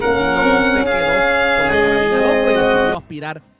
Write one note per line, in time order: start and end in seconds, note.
0.00 0.42 A#3
0.00 2.09 C#4
0.00 0.85 A#4
0.00 0.85 F#5
0.42 0.82 C4
0.82 1.66 C#4
0.82 2.54 G#4
0.82 1.70 F5
1.71 2.95 G#3
1.71 2.95 D#5
2.09 2.93 C4
2.54 2.95 F#4